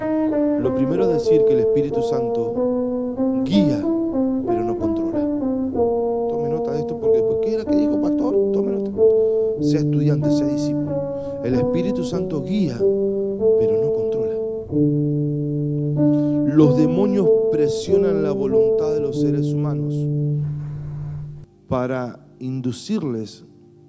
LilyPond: \new Staff \with { instrumentName = "tuba" } { \time 4/4 \tempo 4 = 94 dis'8 d'8 c'8 ais8 a4 ais4 | b4 c'8 d'8 e'8 c'8 f'8 e'8 | d'8 c'8 ais2 a4 | d'4 g4 a4 d4 |
d'4 cis'4 b4 fis4 | g4 a2 d4~ | d4 d'4 b4 a4 | g4 a4 d2 | }